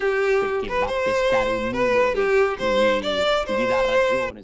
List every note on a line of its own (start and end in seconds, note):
0.00 0.65 G4
0.68 0.87 B4
0.87 1.72 C5
1.72 2.14 B4
2.14 2.57 G4
2.59 3.02 C5
3.02 3.45 D5
3.46 4.30 C5